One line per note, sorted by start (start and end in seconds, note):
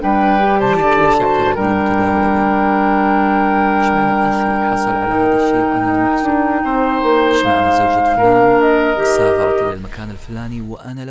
0.00 0.79 G3
0.00 0.38 D4
0.00 0.59 B4
0.00 0.60 G5
0.38 1.16 G4
0.59 0.76 C5
0.59 1.55 A5
0.76 1.56 D3
0.76 1.15 D5
1.16 1.55 F#4
1.16 1.54 C5
1.54 5.06 G3
1.54 5.07 D4
1.54 6.61 A#4
1.54 7.39 G5
5.07 5.85 D#3
5.07 8.18 D#4
5.85 6.22 D#4
6.22 6.61 D4
6.63 7.02 C4
6.63 8.17 C5
7.02 7.41 A#3
7.41 8.19 G#3
7.41 8.60 F5
8.17 8.96 A#3
8.17 8.95 D4
8.17 9.73 A#4
8.60 9.77 D#5
8.95 9.74 D#3
8.95 9.73 G4